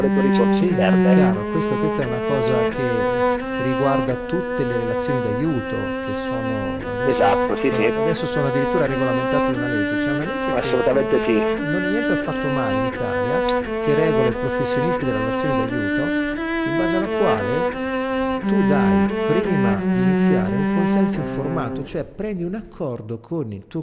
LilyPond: \new Staff \with { instrumentName = "cello" } { \time 4/4 \tempo 4 = 88 g4 fis4 gis4 a4 | b4 c'4 b2 | c'2 b4 a4 | b4 c'4 d'4 c'8 ais8 |
a4 d'4 c'4 b4 | a4 b4 c'4 d'4 | e'4 a8 b8 c'4 g4 | a8 g8 fis4 g4 c4 | }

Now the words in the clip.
le tue risorse sì, interne. È chiaro, questo, questa è una cosa che riguarda tutte le relazioni d'aiuto che sono adesso, esatto, sono, adesso sono addirittura regolamentate da una legge, c'è una legge Assolutamente che sì. non è niente affatto male nazionale in Italia che regola i professionisti della relazione d'aiuto, in base alla quale tu dai prima di iniziare un consenso informato, cioè prendi un accordo con il tuo